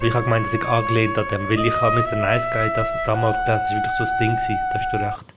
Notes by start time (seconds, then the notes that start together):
0.00 C#5
1.55 D#5
2.05 E5
3.12 F#5